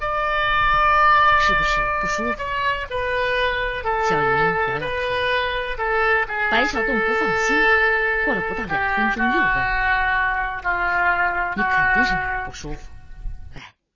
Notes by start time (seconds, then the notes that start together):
0.00 D5
2.37 C#5
2.89 B4
3.84 A4
4.80 B4
5.78 A4
6.28 G#4
6.73 A4
8.68 G4
9.17 F#4
10.63 F4
11.56 F#4